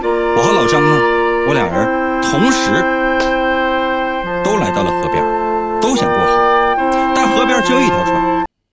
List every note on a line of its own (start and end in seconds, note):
0.00 1.71 A#3
0.00 1.69 F4
0.00 1.70 D5
0.00 1.70 A#5
1.70 4.23 C4
1.70 4.23 E4
1.70 5.92 C5
1.70 4.24 G5
4.23 5.07 F3
4.23 6.77 F4
4.23 5.93 A5
5.10 5.92 A3
5.92 6.76 A#3
5.92 6.76 D5
5.92 7.63 G5
6.76 7.61 C4
6.76 7.61 E4
6.76 8.45 C5
7.62 8.46 F3
7.62 8.02 F4
7.62 8.46 A5
8.02 8.44 E4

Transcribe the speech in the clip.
我和老张呢，我俩人同时都来到了河边，都想过河，但河边只有一条船，